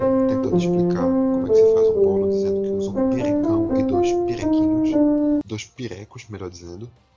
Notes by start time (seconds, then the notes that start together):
0.00 C4
0.51 F3
0.98 C4
1.47 A3
1.94 G3
2.95 C4
3.20 D4
3.43 E4
3.69 C4
3.92 F4
4.41 D#4
4.92 D4